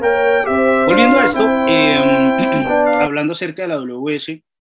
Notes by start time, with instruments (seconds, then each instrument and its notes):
0.00 tuba A#3, trombone A#4, horn C#5, trumpet G5
0.43 tuba C4, trombone G4, horn C5, trumpet E5
0.89 tuba D4, trombone F4, trumpet F5
1.11 horn B4
1.32 tuba C4, trombone E4, horn C5, trumpet G5
2.66 tuba B3, trombone D4, horn D5
2.86 trumpet F5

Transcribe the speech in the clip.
Volviendo a esto, em, hablando acerca de la WS,